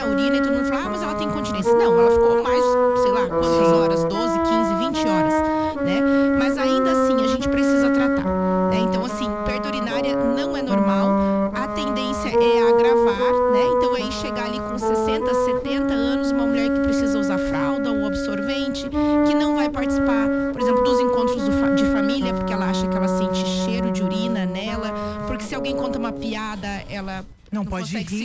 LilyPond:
\new Staff \with { instrumentName = "bassoon" } { \time 4/4 \tempo 4 = 73 cis'4 gis4 ais4 b4 | e4 e'4 dis'4 cis'4 | c'4 cis'4 fis4 gis4 | cis4 g4 gis4 ais4 |
b4 gis4 a8 b8 cis'4~ | cis'2. d'4 | cis'4 b4 cis'4 fis4~ | fis2 gis4 cis4 | }